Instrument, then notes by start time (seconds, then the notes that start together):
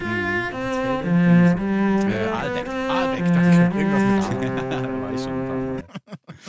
cello
0.00 F4
0.52 C4
1.04 F3
1.58 G3
2.13 A3
2.40 B3
2.66 C4
3.18 F3
3.71 G3
4.26 C3